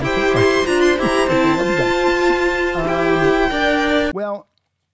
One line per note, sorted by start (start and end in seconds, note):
0.00 0.63 E4
0.00 0.65 G4
0.00 3.50 C5
0.00 0.35 G5
0.36 0.66 C6
0.65 0.98 D4
0.65 0.97 F4
0.65 0.80 A#5
0.80 0.96 C6
0.98 1.27 E4
0.98 1.30 G4
0.98 1.28 A#5
1.27 1.57 C4
1.27 1.58 E4
1.27 2.86 A5
1.57 2.84 F4
2.85 3.50 E4
2.85 3.48 G4
2.85 4.12 G5
3.49 4.12 D4
3.49 4.12 A#4
3.49 4.12 D5